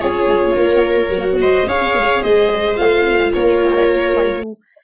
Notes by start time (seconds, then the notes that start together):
0.00 C#4 F4 G#4 C#5
0.55 A#3 A#4
1.09 F#3 F#4
1.41 C5 D#5
1.66 C#4 G#4 C#5 F5
2.21 G#3 C5 D#5
2.76 A3 F4 F5
3.33 A#3 A#4 C#5